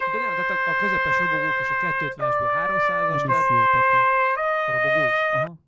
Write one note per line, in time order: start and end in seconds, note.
0.00 2.17 C5
2.19 3.28 D5
3.28 4.36 C5
4.36 5.45 D#5